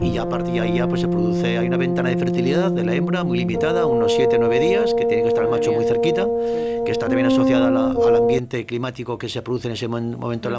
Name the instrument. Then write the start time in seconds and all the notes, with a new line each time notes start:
tuba
0.00 F3
3.53 A#3
7.06 C4
7.94 A#3